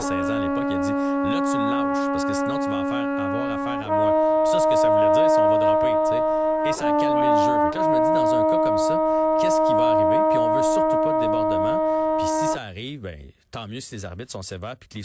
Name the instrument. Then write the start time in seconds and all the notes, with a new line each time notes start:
trombone
0.00 C#4
3.87 D#4
6.77 D4
7.74 D#4